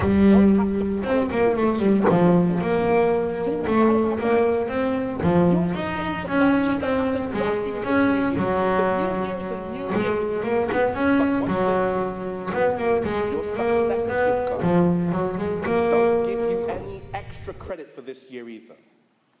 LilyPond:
\new Staff \with { instrumentName = "double bass" } { \time 4/4 \tempo 4 = 115 g2 c'8 ais8 a8 g8 | f4 ais2 a4 | ais4 c'4 f4 dis'4 | cis'4 c'4 gis4 cis'4 |
fis2. gis4 | ais8 b8 cis'4 fis2 | b8 ais8 gis4 ais4 b4 | f4 fis8 gis8 ais2 | }